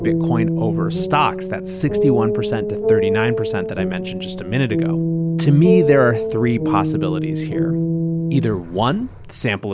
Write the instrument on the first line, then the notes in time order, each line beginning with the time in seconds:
tuba
0.00 E3
0.93 F#3
1.88 G#3
2.81 A3
3.76 F#3
4.69 E3
5.62 A3
6.56 D#3
7.51 E3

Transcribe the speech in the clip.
Bitcoin over stocks, that 61% to 39% that I mentioned just a minute ago. To me, there are three possibilities here. Either one, the sample